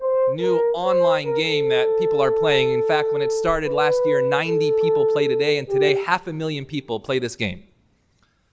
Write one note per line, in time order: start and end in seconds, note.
0.00 0.38 C5
0.38 0.79 A#4
0.81 1.23 C5
1.24 1.44 A#4
1.44 3.62 A4
3.63 4.45 B4
4.45 5.67 A4
5.67 6.09 G4